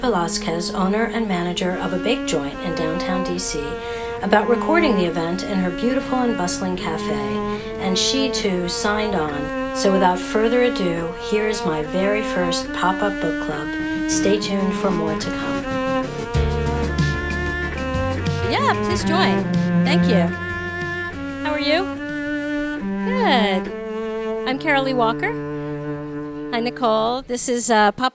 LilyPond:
\new Staff \with { instrumentName = "cello" } { \time 4/4 \tempo 4 = 71 gis2 cis'4 c'4 | ais4 gis4 cis'2 | gis4 a4 ais4 c'4 | cis'4 ais4 c'4 d'4 |
dis'4 gis4 cis'8 c'8 ais4 | f'4 c'8 ais8 gis8 g8 f4 | f'4 cis'4 d'4 g4 | a4 d2. | }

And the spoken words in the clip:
Velasquez, owner and manager of A Baked Joint in downtown DC, about recording the event in her beautiful and bustling cafe, and she too signed on. So, without further ado, here is my very first pop up book club. Stay tuned for more to come. Yeah, please join. Thank you. How are you? Good. I'm Carol Lee Walker. Hi, Nicole. This is a pop